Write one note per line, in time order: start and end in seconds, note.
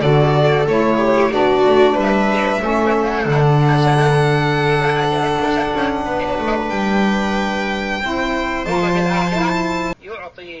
0.00 0.66 D3
0.00 0.65 F#4
0.00 0.98 A4
0.00 0.65 D5
0.66 1.31 A3
0.66 1.30 E4
0.66 1.32 C#5
0.98 1.30 G4
1.30 1.64 B3
1.30 2.59 D4
1.30 1.94 F#4
1.30 1.97 D5
1.66 1.95 A3
1.94 2.60 G3
1.94 2.59 B4
1.94 3.27 E5
2.59 3.25 A3
2.59 3.24 C#4
2.59 6.04 A4
3.25 5.37 D3
3.25 8.00 D4
3.25 6.69 F#5
5.39 5.72 D4
5.74 6.05 C#4
6.05 6.37 B3
6.05 8.00 B4
6.38 6.70 A3
6.69 8.00 G3
6.69 8.65 G5
8.00 8.65 C4
8.00 8.65 E4
8.00 9.93 C5
8.65 9.93 F3
8.65 9.30 F4
8.65 9.93 A5
9.31 9.93 E4